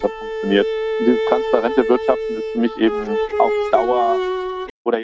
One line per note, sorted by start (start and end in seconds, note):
0.00 2.80 A4
2.83 3.06 G#4
3.06 3.30 A4
3.30 3.75 G#4
3.75 4.68 F#4